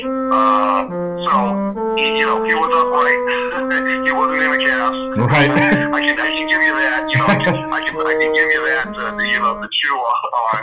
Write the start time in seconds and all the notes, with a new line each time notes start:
0.00 C4
0.87 F3
1.31 G3
1.74 A3
2.64 B3
3.53 C4
5.33 D4
6.16 D#4
7.92 D#3
8.84 G#3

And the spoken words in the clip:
Um, so he, you know, he was upright. he wasn't in a cast. Right. I can I can give you that. You know, I can I can, I can give you that. Uh, you know, the chew on.